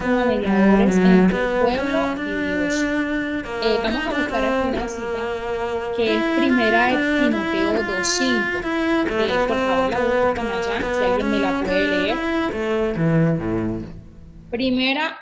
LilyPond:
\new Staff \with { instrumentName = "cello" } { \time 4/4 \tempo 4 = 139 b4 g4 fis4 b4 | cis'4 d'2. | ais4 dis'8 d'8 c'4 ais4~ | ais2 e'4 f'4 |
d'4 e'4 f'2 | e'4 a8 b8 c'4 b4 | ais4 b4 cis'4 d'4 | e'4 a4 e4 a,4 | }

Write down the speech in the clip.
como mediadores entre el pueblo y Dios. Eh, vamos a buscar aquí una cita que es primera de Timoteo 2.5. Eh, por favor, la buscan allá, si alguien me la puede leer. Primera